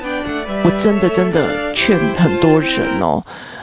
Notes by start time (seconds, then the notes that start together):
0.00 B3 D4 D5 G5
0.25 A3 F#5
0.44 G3 B4 E5
0.87 A3 A4 C#5
1.31 D4 D5 F5
1.75 E4 G4 C5 G5
2.16 F4 A5
2.58 C4 E4 G5
2.81 A#4